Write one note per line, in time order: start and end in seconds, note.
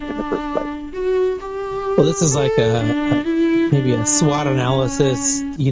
0.00 0.92 D4
0.92 1.39 F#4
1.40 2.31 G4
2.31 2.77 A4
2.80 3.24 D4
3.24 3.71 E4
3.72 4.65 D4
4.65 5.56 C#4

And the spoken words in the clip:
in the first place. Well, this is like a, a maybe a SWOT analysis, you